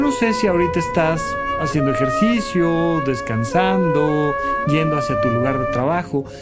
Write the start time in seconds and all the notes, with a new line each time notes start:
0.00 B4
1.15 C#5
1.76 D#5
2.35 C#5
3.51 B4
4.07 C#5
4.65 D5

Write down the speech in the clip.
no sé si ahorita estás haciendo ejercicio, descansando, yendo hacia tu lugar de trabajo,